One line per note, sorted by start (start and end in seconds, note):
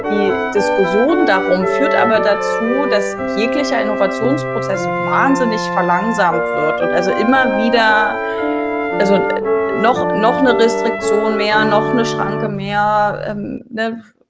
0.00 0.26 D4
0.00 0.28 F#4
0.00 0.53 A4
0.00 0.55 F#5
0.28 0.55 C4
0.28 0.54 E4
0.54 1.07 B3
0.54 0.80 D4
0.54 1.07 B4
0.54 1.07 G5
0.82 1.08 E4
1.07 1.59 D4
1.07 1.32 F#4
1.07 1.33 A4
1.07 1.60 F#5
1.32 1.58 G4
1.32 1.59 B4
1.59 2.12 G3
1.59 2.64 A4
1.59 2.12 C#5
1.59 2.12 E5
2.12 2.65 F#3
2.12 3.16 D5
2.12 2.37 D5
2.37 2.62 C5
2.62 3.17 G3
2.62 4.73 G4
2.62 3.14 B4
3.17 4.21 C4
3.17 6.29 C5
3.17 4.73 E5
4.21 4.73 C3
4.73 6.28 F3
4.73 6.81 F4
4.73 5.25 F5
5.26 6.30 A5
6.28 6.81 A#3
6.28 7.33 D5
6.28 6.80 F5
6.80 7.33 B3
6.80 7.07 G4
6.80 8.36 G5
7.09 7.32 F4
7.32 7.86 C4
7.32 7.85 D#4
7.32 7.85 C5
7.85 8.38 C#4
7.85 8.89 E4
7.85 8.09 A#4
8.09 10.44 A4
8.36 8.91 D4
8.36 9.41 F5
8.89 9.14 F3
8.89 9.41 D4
9.14 9.40 G3
9.43 9.67 A3
9.43 9.93 C#4
9.43 9.95 E5
9.67 9.91 G3
9.91 10.43 F3
9.91 10.97 D4
9.91 10.47 D5
10.47 10.99 G3
10.47 10.99 A#4
10.47 11.49 E5
10.99 11.51 A3
10.99 11.49 C#4
10.99 11.25 A4
11.25 11.51 G4
11.49 12.56 D3
11.49 12.54 A3
11.49 12.58 F#4
11.49 12.53 D5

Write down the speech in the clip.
Die Diskussion darum führt aber dazu, dass jeglicher Innovationsprozess wahnsinnig verlangsamt wird und also immer wieder, also noch, noch eine Restriktion mehr, noch eine Schranke mehr, ähm, ne,